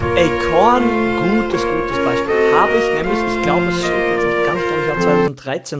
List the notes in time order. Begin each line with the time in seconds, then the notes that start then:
0.00 A#3 F4 A#4 C#5
0.73 A3 C5 F5
1.52 A#3 C#5
1.89 C#4 A#4
2.25 C4 F#4 A4 D#5
2.64 A#3 A#4
3.03 A3 F4 C5 F5
3.43 F3
3.80 A#3 D#5
4.17 A#4 D5
4.55 F4 C5
4.95 F3 C4 A4